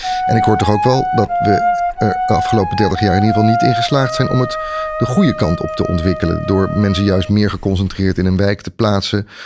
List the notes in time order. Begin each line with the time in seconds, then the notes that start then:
0.00 F#5
0.60 G#5
0.93 F#5
1.27 F5
1.95 F#5
2.59 G#5
2.93 F#5
3.25 F5
3.88 D#5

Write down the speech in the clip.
en ik hoor toch ook wel dat we er de afgelopen 30 jaar in ieder geval niet in geslaagd zijn om het de goede kant op te ontwikkelen. Door mensen juist meer geconcentreerd in een wijk te plaatsen.